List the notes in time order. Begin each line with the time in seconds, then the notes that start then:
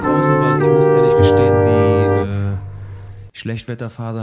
0.00 D3 C4 F#4 A4
0.58 A#3 G4
1.16 G2 D4